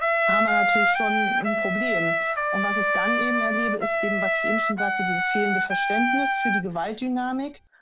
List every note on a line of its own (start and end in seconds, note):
0.00 0.47 E5
0.47 0.95 F5
0.95 1.42 G5
1.44 2.35 E5
2.35 3.78 D5
3.80 4.76 E5
4.76 5.69 F#5
5.69 6.65 G5